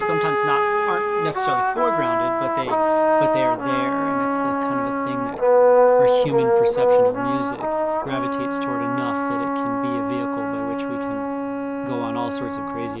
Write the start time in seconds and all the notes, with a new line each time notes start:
0.00 G#4
1.34 F#4
1.76 E4
2.69 D#4
3.58 C#4
5.38 B3
6.28 A#3
6.72 B3
7.13 C#4
7.61 D#4
8.06 C#4